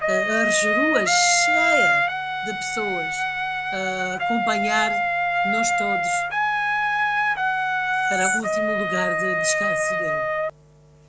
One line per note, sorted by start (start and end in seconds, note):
0.00 1.05 D#5
1.05 2.08 F5
2.08 4.18 F#5
4.19 6.30 F5
6.31 7.36 G#5
7.36 8.41 F#5
8.43 10.50 D#5